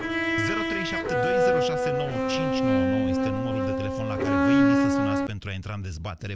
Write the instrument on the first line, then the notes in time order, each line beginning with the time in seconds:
double bass
0.00 E4
1.06 B3
2.10 C4
4.22 C#4